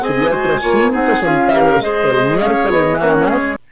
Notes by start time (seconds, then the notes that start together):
0.00 C4 G#4 D#5 G#5
0.30 G#3 F#4 C5
0.60 A#3 F4 C#5
0.89 C4 D#4 G#4 F#5
1.21 C#4 F4 F5
1.52 G4 A#4
1.80 G#3 G#4 C5 D#5
2.38 C#4 C#5 F5
2.68 B3 D#5
2.98 A#3 C#4 F#4 C#5
3.26 G#3 G#4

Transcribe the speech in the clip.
subió otros 5 centavos el miércoles nada más